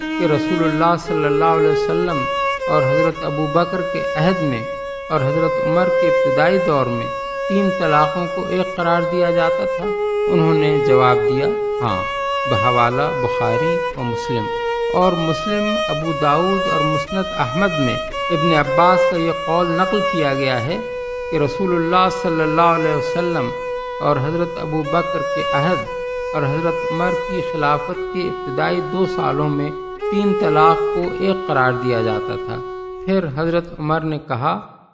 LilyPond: \new Staff \with { instrumentName = "violin" } { \time 4/4 \tempo 4 = 58 dis'4 gis'4 cis''8 c''8 cis''4~ | cis''4 c''4. cis''4.~ | cis''8 c''4 gis'2 cis''8~ | cis''8 b'4 ais'4 dis''4 cis''8~ |
cis''8 dis''4 cis''8 c''8 cis''4. | b'1 | cis''4 b'2 fis'4~ | fis'4 gis'4 fis'2 | }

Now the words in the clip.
کہ رسول اللہ صلی اللہ علیہ وسلم اور حضرت ابو بکر کے عہد میں اور حضرت عمر کے ابتدائی دور میں تین طلاقوں کو ایک قرار دیا جاتا تھا؟ انہوں نے جواب دیا ہاں بحوالہ بخاری و مسلم۔ اور مسلم، ابو داود اور مسنت احمد میں ابن عباس کا یہ قول نقل کیا گیا ہے کہ رسول اللہ صلی اللہ علیہ وسلم اور حضرت ابو بکر کے عہد اور حضرت عمر کی خلافت کے ابتدائی دو سالوں میں تین طلاق کو ایک قرار دیا جاتا تھا۔ پھر حضرت عمر نے کہا